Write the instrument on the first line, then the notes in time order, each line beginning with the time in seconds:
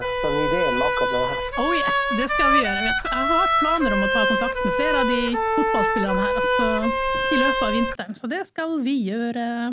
oboe
0.00 B4
1.52 C#5
2.28 D5
2.63 F#5
3.04 E5
3.80 C5
4.55 B4
5.32 A4
6.07 B4
6.81 C5